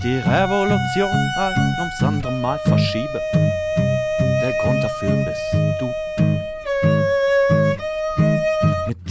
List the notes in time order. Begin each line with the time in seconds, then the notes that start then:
0.00 F#5
2.23 D#5
6.66 C#5
7.79 D#5